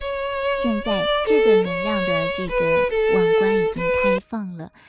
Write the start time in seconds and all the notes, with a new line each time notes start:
0.01 C#5
0.84 D5
1.25 A4
1.64 C#5
2.48 B4
2.90 A4
3.77 B4